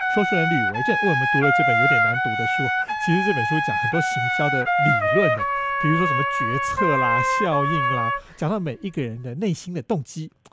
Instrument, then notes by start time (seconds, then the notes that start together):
trumpet
0.00 F#5
0.73 G#5
1.42 F5
2.13 F#5
2.87 G#5
3.93 F#5
4.65 F5
5.01 D#5
5.38 C#5
6.76 C5
7.50 C#5